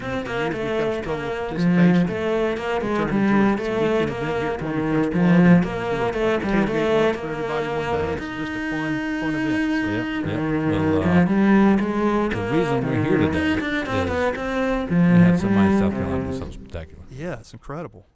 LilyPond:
\new Staff \with { instrumentName = "cello" } { \time 4/4 \tempo 4 = 117 c'8 ais8 a4 ais4 f4 | a4 ais8 gis8 g4 a4 | ais4 dis4 f4 ais4 | a8 g8 a4 ais2 |
dis'1 | dis4. f8 g4 gis4 | ais4 dis4 dis'8 d'8 c'8 b8 | c'4 f4 g4 c4 | }